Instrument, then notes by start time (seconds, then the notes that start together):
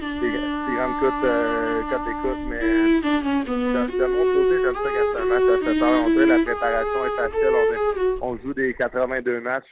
viola
0.00 D4
2.61 E4
3.02 D4
3.22 C#4
3.46 B3
3.88 F#4
4.74 G#4
5.18 F#4
5.61 D#4
6.04 E4
6.45 G#4
7.33 A4
7.75 G#4
7.96 F#4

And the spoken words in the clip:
les, grandes euh, cotes d'écoute, mais de, mon côté, j'aime ça quand c'est un match à 7 heures. On dirait la préparation est facile. On, est, on joue des 82 matchs.